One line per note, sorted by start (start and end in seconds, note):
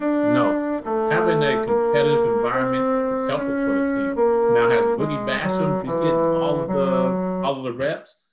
0.00 0.81 D4
0.85 1.66 A3
1.66 2.50 A#3
2.51 3.34 C4
3.35 4.15 C#4
4.15 4.97 A#3
4.97 5.39 G#3
5.42 5.84 F#3
5.85 6.67 E3
6.67 7.50 F#3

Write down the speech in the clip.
No, having a competitive environment is helpful for the team. Now, has Boogie Basham been getting all of the all of the reps?